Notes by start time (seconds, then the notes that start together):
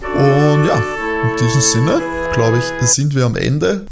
0.00 D3 F#4 A4 D5
0.96 A3 E4 C#5
1.96 E3 G#4 B4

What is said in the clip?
Und ja, in diesem Sinne, glaube ich, sind wir am Ende.